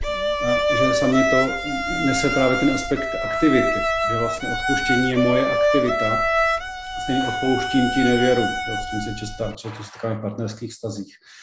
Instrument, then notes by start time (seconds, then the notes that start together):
violin
0.03 D5
1.12 E5
1.46 F5
2.96 E5
4.39 F#5
5.15 D5
5.86 E5
6.60 F#5